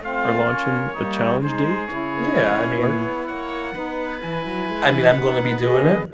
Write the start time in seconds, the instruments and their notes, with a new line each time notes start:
0.00 cello A3, saxophone C4, oboe F4, trumpet F5
0.46 cello A#3, saxophone C#4, trumpet C#5
0.93 saxophone A#3, oboe D#4
0.99 cello G3
1.41 cello G#3, saxophone D#4, oboe G#4, trumpet C5
1.87 cello C#3, saxophone E4, trumpet C#5
2.34 cello C#4
2.84 cello B3
3.26 cello A#3, oboe C#5, trumpet F#5
3.73 cello B3, saxophone D#4, oboe B4
4.20 cello E3, saxophone E4, trumpet G#5
4.45 cello F#3
4.69 cello G#3
4.92 cello E3
5.12 cello B3, saxophone D#4, trumpet F#5
5.60 saxophone G#4, trumpet D#5